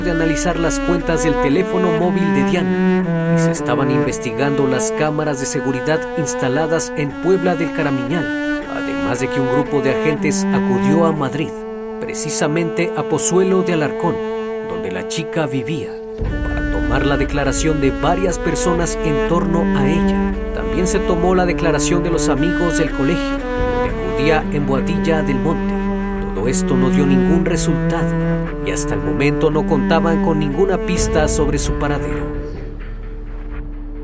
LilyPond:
\new Staff \with { instrumentName = "cello" } { \time 4/4 \tempo 4 = 59 d'8 cis'8 b8 a8 g8 fis8 e8 d8 | a4 b2 cis'4 | d'8 cis'8 b8 a8 g4 a4~ | a1 |
d'4 cis'4 b8 a8 g4 | a4 d4 d'8 cis'8 b8 a8 | g2 fis4 e4 | d4 g4 a4 d4 | }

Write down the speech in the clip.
de analizar las cuentas del teléfono móvil de Diana y se estaban investigando las cámaras de seguridad instaladas en Puebla del Caramiñal, además de que un grupo de agentes acudió a Madrid, precisamente a Pozuelo de Alarcón, donde la chica vivía, para tomar la declaración de varias personas en torno a ella. También se tomó la declaración de los amigos del colegio, donde acudía en Boadilla del Monte todo esto no dio ningún resultado y hasta el momento no contaban con ninguna pista sobre su paradero.